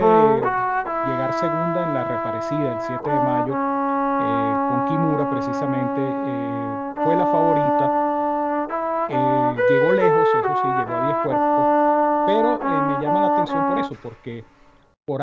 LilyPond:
\new Staff \with { instrumentName = "trombone" } { \time 4/4 \tempo 4 = 138 a4 fis'4 e'2~ | e'2. d'4 | cis'1~ | cis'1 |
d'1 | e'4 d'4 b'4 a'4 | fis'4 e'4 d'2~ | d'4 cis'4 d'4 cis'4 | }